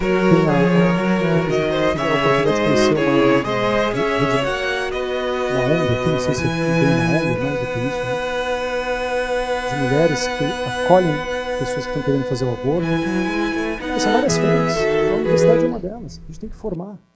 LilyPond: <<
  \new Staff \with { instrumentName = "violin" } { \time 4/4 \tempo 4 = 122 cis''2. dis''4 | e''4 dis''4 cis''4 dis''4 | e''4 fis''4 dis''2~ | dis''4 gis''2 fis''4~ |
fis''1~ | fis''1~ | fis''2 gis''2 | fis''4 e''2 b'4 | }
  \new Staff \with { instrumentName = "violin" } { \time 4/4 ais'4 gis'8 ais'2 c''8 | cis''4 c''4 gis'4 c''4 | cis''2 b'2~ | b'1~ |
b'1~ | b'1~ | b'1~ | b'8 a'8 gis'4 a'4 gis'4 | }
  \new Staff \with { instrumentName = "viola" } { \time 4/4 fis'4 gis'4 fis'2 | gis'4. fis'8 e'4 gis'4~ | gis'4 fis'2.~ | fis'4 e'2 dis'4~ |
dis'1~ | dis'1~ | dis'2 e'2 | dis'4 b4 fis'4. e'8 | }
  \new Staff \with { instrumentName = "cello" } { \time 4/4 fis4 f4 fis8 e8 dis4 | cis4 gis,4 cis4 gis4 | cis'4 ais4 b2 | b,4 e2 b4~ |
b1~ | b1~ | b2 e8 fis8 gis8 a8 | b4 e4 dis4 e4 | }
>>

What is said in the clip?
tem a... a né? Hoje tive a oportunidade de conhecer uma, uma rede, uma ONG aqui, não sei se é bem uma ONG, é mais do que isso, eu acho de mulheres que acolhem pessoas que estão querendo fazer o aborto. Cara, são várias frentes. A universidade é uma delas. A gente tem que formar,